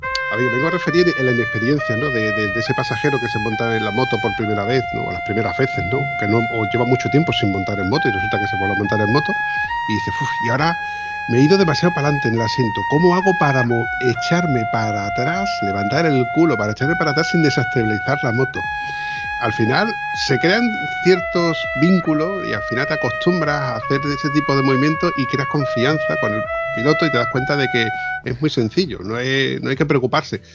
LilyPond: \new Staff \with { instrumentName = "trumpet" } { \time 4/4 \tempo 4 = 68 c''4 d''4 dis''4 gis''4 | g''4 f''2.~ | f''4 g''4 gis''4 ais''4 | gis''2 ais''4 gis''8 fis''8 |
f''2. fis''4~ | fis''4 gis''2 fis''4 | e''4 dis''2 cis''4~ | cis''4 dis''4 e''4 fis''4 | }